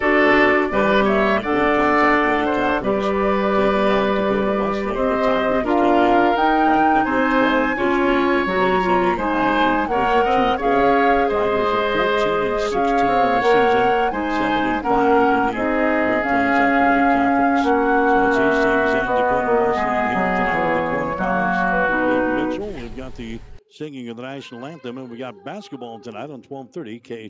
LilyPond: <<
  \new Staff \with { instrumentName = "flute" } { \time 4/4 \tempo 4 = 85 d''4. e''8 fis''2 | d''2. dis''4 | f''4 g''4 gis''2 | ais''4 gis''4 fis''4 f''4 |
dis''2 f''4 fis''4 | gis''4 fis''4 dis''4 f''4~ | f''4 fis''4 e''4 dis''4~ | dis''4 cis''4.~ cis''16 b'4~ b'16 | }
  \new Staff \with { instrumentName = "oboe" } { \time 4/4 a'4 b'8 cis''8 d''4. c''8 | b'2. c''4 | ais'2 c''4 cis''4~ | cis''4 c''4 cis''8 dis''8 cis''4 |
c''2 cis''2 | c''4 ais'4 gis'2~ | gis'4 fis'2. | gis'2 fis'2 | }
  \new Staff \with { instrumentName = "clarinet" } { \time 4/4 fis'4 g'4 a'2 | g'1 | f'4 dis'2 f'4 | fis'8 f'8 dis'4 ais'4 gis'4~ |
gis'2. ais'4 | dis'4 cis'4 dis'4 cis'4~ | cis'2. b4~ | b2 ais4 dis'4 | }
  \new Staff \with { instrumentName = "bassoon" } { \time 4/4 d'4 g4 d'2 | g2. c'4 | d'4 dis'4 c'4 cis'4 | fis4 gis4 ais8 c'8 cis'4 |
gis2 cis'8 c'8 ais4 | gis4 ais4 c'4 cis'4~ | cis'4 ais2 b8 ais8 | gis8 fis8 e4 fis4 b,4 | }
>>